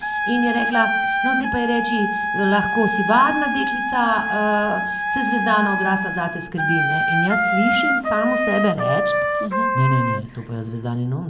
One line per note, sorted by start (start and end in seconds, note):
0.00 0.72 G#5
0.72 1.42 G5
1.42 6.55 G#5
6.57 7.29 G5
7.29 8.03 F5
8.04 8.77 D#5
8.77 9.51 D5
9.51 10.24 C5